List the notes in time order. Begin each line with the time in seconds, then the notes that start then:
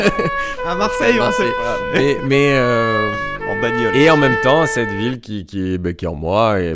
0.00 C#5
0.57 B4
2.30 C#5
3.39 A4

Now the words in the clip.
À Marseille, on sait pas. mais, mais euh, En bagnole. et en même temps, cette ville qui, qui, est, bah, qui est en moi, et,